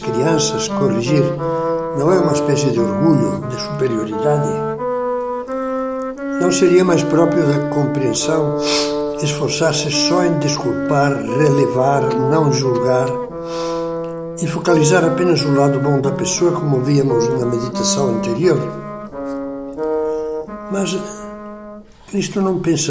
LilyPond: \new Staff \with { instrumentName = "bassoon" } { \time 4/4 \tempo 4 = 88 a4 g8 f8 e4 d4 | g4 gis4 a4 b4 | c'4 cis'4 d'2 | d2~ d8 d'4 cis'8~ |
cis'8 b4 a4 b4 e8~ | e4. ais8 c'8 cis'4 fis8 | gis4 ais8 gis8 g4 gis4 | cis4 dis4 gis2 | }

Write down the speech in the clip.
crianças, corrigir não é uma espécie de orgulho, de superioridade? Não seria mais próprio da compreensão esforçar-se só em desculpar, relevar, não julgar e focalizar apenas o lado bom da pessoa, como víamos na meditação anterior? Mas Cristo não pensa